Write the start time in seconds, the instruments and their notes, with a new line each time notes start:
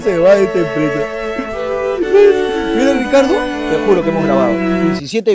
0.00 cello A3, viola A4, violin C#5 E5
1.51 viola G4, violin B4
2.00 cello D4, viola F#4, violin A4 F#5
2.50 cello C#4, viola E4
3.01 cello B3, viola D4, violin B4
3.52 cello A3
4.01 cello G3, viola E4, violin E5
4.49 cello F#3